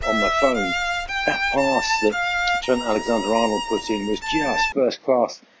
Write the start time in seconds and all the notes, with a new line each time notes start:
0.01 E5
0.54 F5
1.08 G5
1.57 A5
2.11 F5
2.62 A#5
4.21 A5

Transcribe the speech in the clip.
on my phone, that pass that Trent Alexander-Arnold put in was just first class.